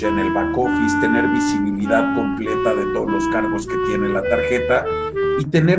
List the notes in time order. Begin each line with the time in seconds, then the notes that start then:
0.00 E4
0.60 D4
1.80 C#4
2.42 F#4
3.03 E4
3.63 F#4
4.20 B4
4.82 A4
5.12 G4